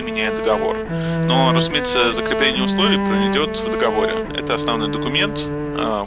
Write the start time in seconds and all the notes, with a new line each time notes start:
0.00 A3
0.88 E3
1.70 B3
2.11 A3
2.55 G3
3.40 A3
4.28 D3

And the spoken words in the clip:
меняя договор. Но, разумеется, закрепление условий пройдет в договоре. Это основной документ. А,